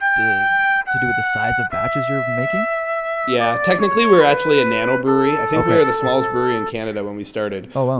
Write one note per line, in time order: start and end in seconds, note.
0.00 0.85 G5
0.86 1.70 F#5
1.71 3.40 E5
3.40 3.79 D5
3.79 4.19 C#5
4.19 5.04 B4
5.06 6.75 A4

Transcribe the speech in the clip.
uh, to do with the size of batches you're making? Yeah, technically we are actually a nano brewery. I think we Okay. were the smallest brewery in Canada when we started. Oh, wow.